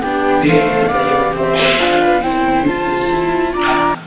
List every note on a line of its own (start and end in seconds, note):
0.00 0.46 B3
0.00 0.48 D4
0.00 0.44 G4
0.00 0.45 G5
0.46 0.90 A3
0.46 0.90 A4
0.46 0.88 C5
0.46 1.34 F5
0.88 1.33 B3
0.88 1.78 G4
0.88 1.32 D5
1.33 1.76 C4
1.33 2.01 C5
1.33 1.78 E5
1.78 2.21 D4
1.78 2.22 F4
1.78 2.21 F5
2.01 2.22 B4
2.21 2.65 C4
2.21 2.66 E4
2.21 3.52 C5
2.21 2.65 G5
2.66 3.09 F4
2.66 3.95 F4
2.66 3.54 A5
3.10 3.54 E4
3.52 3.95 D4
3.52 3.95 D5
3.52 3.95 A#5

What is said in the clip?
sehnst sich nach der von seinem Nachrichten und sehnst dich nach